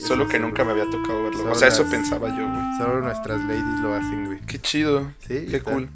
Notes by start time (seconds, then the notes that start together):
0.00 D#4
0.54 E4
1.65 D4
2.20 C4
2.99 A3
3.29 D4